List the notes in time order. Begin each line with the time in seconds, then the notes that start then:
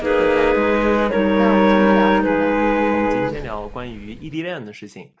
0.00 A#3 D#4 G#4 B4
0.55 G#3
1.09 G3 D#4 A#4 C#5
2.22 G#3 G#4 B4